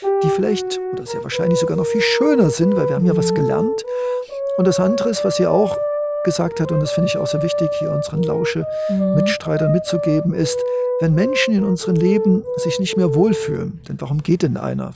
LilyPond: \new Staff \with { instrumentName = "horn" } { \time 4/4 \tempo 4 = 140 g'4 fis'4. ais'8 b'4 | ais'2 b'4 a'4~ | a'4 b'4 cis''2 | d''2. ais'8 c''8 |
d''2. ais'4 | dis''4 d''4 dis''4 d''4 | b'2 c''4 ais'8 a'8~ | a'4 b'4 a'2 | }